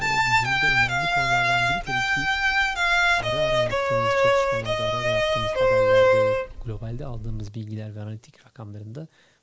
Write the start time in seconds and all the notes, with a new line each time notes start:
0.00 A5
0.44 G5
0.88 F5
1.86 G5
2.75 F5
3.22 D#5
3.70 C#5
4.64 D#5
5.55 C5